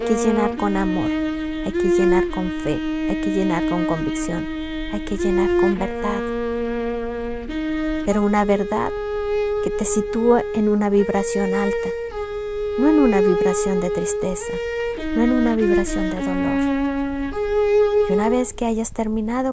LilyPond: \new Staff \with { instrumentName = "viola" } { \time 4/4 \tempo 4 = 104 ais4 dis'2 f'4 | dis'1~ | dis'4 f'4 ais2~ | ais4 dis'4 gis'2~ |
gis'2. ais'4~ | ais'4 gis'2.~ | gis'4 ais'4 dis'4 f'8 dis'8 | cis'2 gis'2 | }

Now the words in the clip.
que llenar con amor, hay que llenar con fe, hay que llenar con convicción, hay que llenar con verdad. Pero una verdad que te sitúe en una vibración alta, no en una vibración de tristeza, no en una vibración de dolor. Y una vez que hayas terminado